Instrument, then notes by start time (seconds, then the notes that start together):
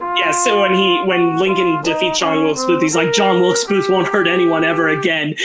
trombone
0.00 F4
1.09 F#4
1.47 F4
1.85 D#4
2.20 C#4
2.54 C4
2.92 A#4
3.67 G4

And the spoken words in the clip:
Yeah, so when he when Lincoln defeats John Wilkes Booth, he's like, John Wilkes Booth won't hurt anyone ever again.